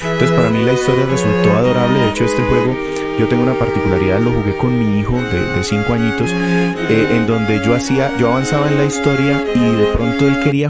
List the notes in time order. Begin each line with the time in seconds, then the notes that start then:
0.00 E3 G#4 B4 E5
0.51 B3 F#4 D#5
1.08 F3 G#4 C#5
1.61 G3 D#4 A#4 D#5
2.13 G#3 G#4 B4
2.70 D#3 G4 A#4
5.11 C4 G#4 F#5
5.66 C#4 F5
5.97 F#5
6.22 F3 G#5
6.73 C4 D#4 F#5
7.30 C#4 F5
7.85 A#3 A#4 F#5
8.38 C4 D#4 G#4
8.91 C#4 F5
9.45 G#3 C4 D#5
9.98 C#4 F5